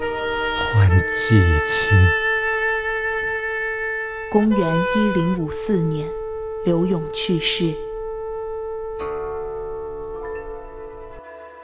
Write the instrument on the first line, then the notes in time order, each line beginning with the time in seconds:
oboe
0.00 A#4
0.88 A4
4.50 B4
5.38 A4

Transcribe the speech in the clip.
换季青。公元一零五四年，刘永去世。